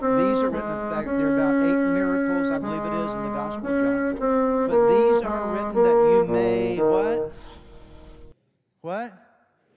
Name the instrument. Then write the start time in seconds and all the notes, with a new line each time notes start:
bassoon
0.00 C4
0.51 G#3
1.04 C#4
2.61 G#3
3.62 C#4
4.19 C4
4.70 A#3
5.22 G#3
5.73 A#3
6.25 A#2
6.75 D#3